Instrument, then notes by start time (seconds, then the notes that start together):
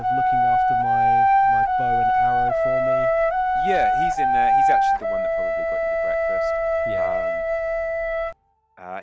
flute
0.00 F#5
0.83 G5
1.66 F#5
2.49 E5
3.30 F#5
4.15 G5
5.01 E5